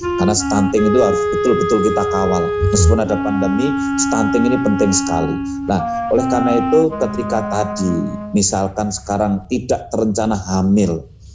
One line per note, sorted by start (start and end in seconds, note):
0.00 0.35 F4
0.35 0.74 C#4
0.74 3.04 G#4
3.04 5.73 C#4
5.74 6.13 A#3
6.14 6.87 C4
6.87 8.41 G#3